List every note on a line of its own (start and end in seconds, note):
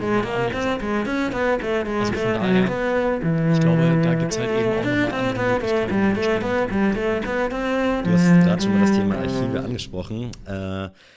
0.00 0.23 G#3
0.23 0.50 A#3
0.52 0.79 C4
0.80 1.05 G#3
1.05 1.32 C#4
1.32 1.59 B3
1.61 1.86 A3
1.86 2.12 G#3
2.15 2.40 A3
2.40 2.66 F#3
2.67 3.20 B3
3.22 4.29 E3
4.30 4.83 A3
4.83 5.10 D4
5.10 5.35 C4
5.35 5.61 B3
5.61 5.88 A3
5.90 6.15 G3
6.15 6.41 A3
6.41 6.68 B3
6.70 6.94 G3
6.94 7.21 A3
7.25 7.50 B3
7.50 8.03 C4
8.03 8.57 F3
8.58 9.12 G3
9.13 9.67 C3